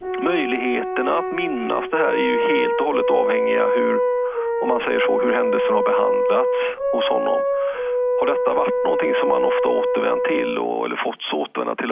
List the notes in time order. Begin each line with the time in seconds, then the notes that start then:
0.00 F#4
1.91 A#4
2.90 B4
4.34 A#4
4.83 B4
6.77 C#5
7.74 B4